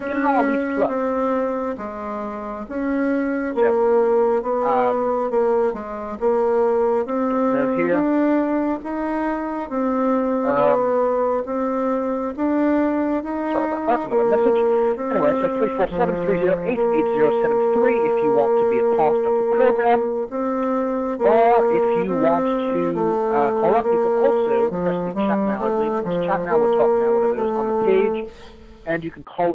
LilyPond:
\new Staff \with { instrumentName = "bassoon" } { \time 4/4 \tempo 4 = 68 cis'4 c'4 gis4 cis'4 | ais4 b4 ais8 gis8 ais4 | c'4 d'4 dis'4 c'4 | b4 c'4 d'4 dis'4 |
ais4 c'4 f4 ais4~ | ais2. c'4 | ais4 c'4 a4 ais4 | f8 g8 a8 f8 ais4 a4 | }